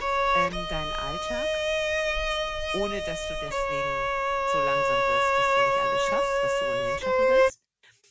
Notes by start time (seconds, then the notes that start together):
0.00 C#5
0.52 D#5
3.50 C#5
7.01 C5